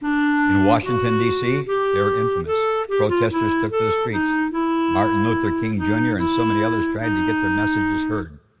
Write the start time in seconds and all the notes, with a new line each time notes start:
0.01 D4
0.82 F#4
1.66 G4
2.45 A4
2.88 G4
3.08 F4
3.30 E4
3.69 A4
4.10 D#4
4.51 E4
5.76 D#4
6.16 E4
6.99 D#4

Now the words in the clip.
In Washington, D.C., they were infamous. Protesters took to the streets. Martin Luther King Jr. and so many others tried to get their messages heard,